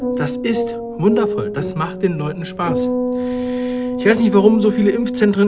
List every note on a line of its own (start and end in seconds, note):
0.00 0.53 B3
0.53 1.04 A#3
1.04 1.56 G#3
1.58 2.63 F#3
2.66 5.29 B3